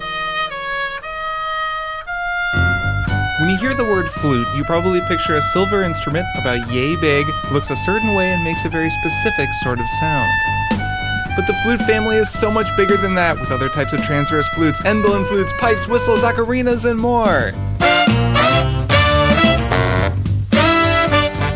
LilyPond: \new Staff \with { instrumentName = "oboe" } { \time 4/4 \tempo 4 = 117 dis''4 cis''4 dis''2 | f''2 fis''4 cis''4 | dis''4 e''2. | fis''4 dis''2 a''4~ |
a''4 gis''2 a''4~ | a''4 fis''4 g''4 fis''4 | e''2 dis''4 e''4~ | e''4 cis''8 b'8 cis''4 b'4 | }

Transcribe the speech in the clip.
When you hear the word flute, you probably picture a silver instrument about yay big, looks a certain way, and makes a very specific sort of sound. But the flute family is so much bigger than that, with other types of transverse flutes, end blown flutes, pipes, whistles, ocarinas, and more.